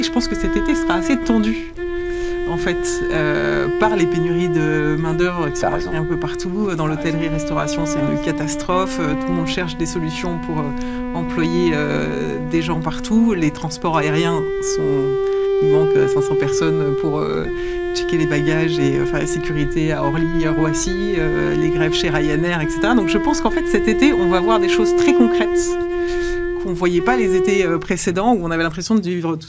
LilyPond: \new Staff \with { instrumentName = "viola" } { \time 4/4 \tempo 4 = 69 e'2 f'2~ | f'1 | d'2 c'4 b4~ | b1 |
g'1 | f'2. e'4 | f'2 e'4 f'4~ | f'2. fis'4 | }